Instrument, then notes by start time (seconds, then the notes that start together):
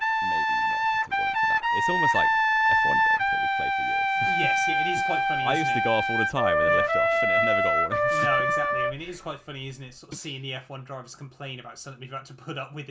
trumpet
0.00 A5
1.11 G5
1.34 A5
1.62 A#5
2.14 A5
3.19 G5
6.36 D5
6.88 E5
7.90 D5